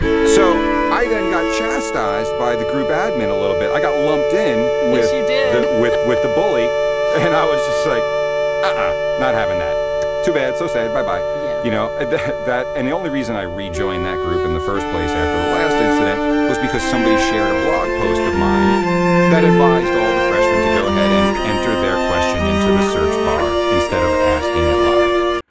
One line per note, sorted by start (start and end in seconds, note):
0.00 2.04 A3
0.00 0.50 C#4
0.00 1.02 E4
0.00 0.53 A4
0.50 1.00 D4
0.50 0.99 B4
0.99 2.04 E4
0.99 13.74 A4
0.99 2.01 C#5
2.02 15.76 D3
2.02 14.73 F#4
2.02 14.73 D5
13.74 14.74 F#4
14.73 16.76 D4
14.73 16.78 A4
14.73 16.28 F#5
15.76 16.77 D4
16.29 17.81 G5
16.77 17.28 C4
16.77 17.82 E4
16.77 18.32 C5
17.29 17.79 A#3
17.82 18.32 A3
17.82 22.38 F4
17.82 19.83 A5
18.32 18.80 G3
18.32 18.83 A#4
18.80 19.82 F3
18.80 19.34 C5
19.34 19.82 A4
19.82 20.34 A#3
19.82 20.82 C5
19.82 20.32 G5
20.32 20.84 A3
20.32 20.82 A5
20.82 21.35 G3
20.82 21.33 D5
20.82 21.85 A#5
21.35 22.38 C4
21.35 23.38 D#5
21.85 22.36 A5
22.38 22.89 G3
22.38 23.38 G4
22.38 25.41 A#5
22.89 23.40 A3
23.38 25.41 A#3
23.38 23.89 F4
23.38 23.89 D5
23.89 24.40 D#4
23.89 24.40 C5
24.40 25.41 F4
24.40 25.41 D5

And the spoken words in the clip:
So I then got chastised by the group admin a little bit. I got lumped in Yes, with you did. The, with with the bully, and I was just like, uh-uh, not having that. Too bad, so sad. Bye bye. Yeah. You know uh, that, that, and the only reason I rejoined that group in the first place after the last incident was because somebody shared a blog post of mine that advised all the freshmen to go ahead and enter their question into the search bar instead of asking it live.